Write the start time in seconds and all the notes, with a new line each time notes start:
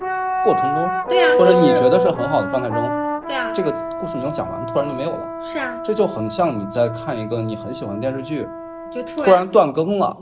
0.00 F#4
1.06 B3
2.15 C#4
2.71 D4
3.22 E4